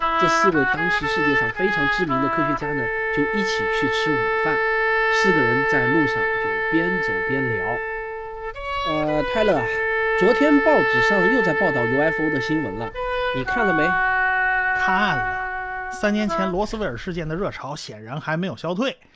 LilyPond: \new Staff \with { instrumentName = "oboe" } { \time 4/4 \tempo 4 = 116 e'4 fis'8 gis'8 a'4 gis'4 | e'4 a'2.~ | a'1~ | a'1~ |
a'8 cis''4 b'4 a'4.~ | a'1~ | a'4 b'4 fis'2~ | fis'2.~ fis'8 e'8 | }